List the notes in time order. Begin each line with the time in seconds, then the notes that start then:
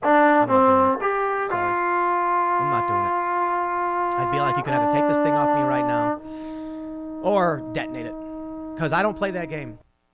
0.03 D4
0.48 C4
1.01 G4
1.50 F4
4.66 D4
6.17 D#4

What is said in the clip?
I'm not doing it. Sorry. I'm not doing it. I'd be like, you can either take this thing off me right now or detonate it. Because I don't play that game.